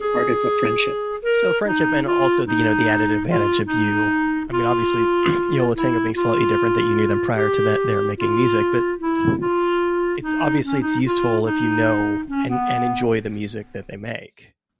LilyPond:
\new Staff \with { instrumentName = "clarinet" } { \time 4/4 \tempo 4 = 147 gis'2. ais'4 | dis'4 f'4 dis'2 | f'4 dis'2 f'4~ | f'2 e'4 f'4~ |
f'2 g'2 | f'2 e'4 f'4~ | f'4 dis'4 cis'8 dis'8 f'4 | dis'2 cis'8 b4. | }